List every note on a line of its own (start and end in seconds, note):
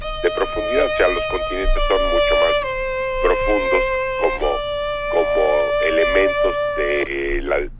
0.01 1.76 D#5
1.76 2.62 D5
2.62 4.39 C5
4.40 7.05 D5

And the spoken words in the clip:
de profundidad. O sea, los continentes son mucho más profundos como, como elementos de la,